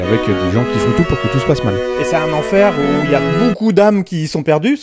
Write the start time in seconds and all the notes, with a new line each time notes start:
0.00 B3 D#4 F#4 D#5
0.26 A#3 C#4
0.52 G#3 B3 G#4 E5
1.02 A#3 F#4 C#5
1.52 B3 B4 D#5
2.31 A3
2.54 G#3 B3 E5
2.79 F#3 A4
3.03 E3 C#4 G#4
3.31 B3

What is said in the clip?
avec des gens qui font tout pour que tout se passe mal. Et c'est un enfer où il y a beaucoup d'âmes qui y sont perdues.